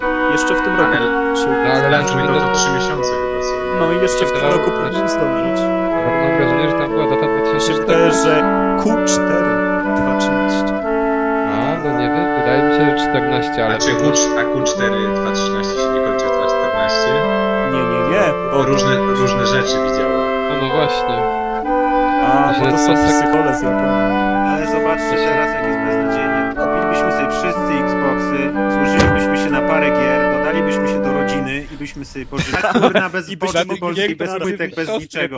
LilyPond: <<
  \new Staff \with { instrumentName = "flute" } { \time 4/4 \tempo 4 = 61 b'4 fis''2 dis''4~ | dis''4 e''4. d''8 cis''4 | a'4 d''4 e''2 | fis''2 d''2 |
e''2 d''2 | e''4 fis''4 g''4 fis''4 | e''8 fis''16 g''16 e''2 d''4~ | d''4 b'4 d''4 b'4 | }
  \new Staff \with { instrumentName = "oboe" } { \time 4/4 fis'4. gis'8 ais'4 b'4~ | b'2 gis'4 a'4 | e'4 a'4 b'4 a'4~ | a'2. b'4 |
c''2. b'4 | c''2 b'4 a'4 | b'4 a'4. g'8 fis'4 | a'4 g'4 a'4. g'8 | }
  \new Staff \with { instrumentName = "clarinet" } { \time 4/4 dis'4 cis'4 fis'2~ | fis'4 e'2. | cis'4 d'2 cis'4 | d'2 fis'4 g'4~ |
g'4 a'2 g'4~ | g'4 a'4 d'2~ | d'2 cis'4 a4 | d'1 | }
  \new Staff \with { instrumentName = "bassoon" } { \time 4/4 b4 ais4 fis4 b4~ | b8 a8 gis8 fis8 e4 a4~ | a8 g8 fis4 g4 a4 | d2 d'4 g4 |
c'8 b8 a8 g8 f4 g4 | c'4 b8 a8 b8 cis'8 d'4 | g4 a4 a,4 d4 | fis4 g4 fis4 g4 | }
>>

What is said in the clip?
Jeszcze w tym roku Ale- się No ale Launch Window to trzy miesiące chyba są, nie? No i jeszcze w tym wydawało- roku znaczy- powinien zdążyć. Mam wrażenie, że tam była data Mi się 2014. wydaje, że Q4 2.13. A, no nie wiem, wydaje mi się, że 14, ale... a, czy Q, a Q4 2.13 się nie kończy w 2.14? Nie, nie, nie. Bo to... różne, różne rzeczy widziało. A no właśnie. A, to bo to są psychole z Japonii, no. Ale zobaczcie się- teraz, jak jest beznadziejnie. Kupilibyśmy sobie wszyscy Xboxy, złożylibyśmy się na parę gier, dodalibyśmy się do rodziny i byśmy sobie pożyli kurna bez I byśmy poczty mogli polskiej, bez płytek, bez niczego.